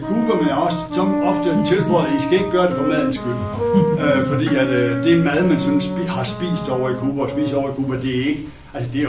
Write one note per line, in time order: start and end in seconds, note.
0.00 0.89 D#4
0.89 1.75 D4
1.75 2.65 D#4
2.68 3.13 C4
3.14 3.57 G#3
3.57 3.98 A#3
3.98 4.42 C4
4.45 5.34 C#4
5.37 6.24 F#3
6.24 7.13 G#3
7.13 8.02 C#3